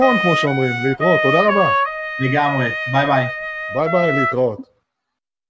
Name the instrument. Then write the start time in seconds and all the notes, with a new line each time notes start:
trumpet
0.00 D#5
0.46 F#5
0.99 D#5
1.48 C#5
1.85 D#5
3.84 E5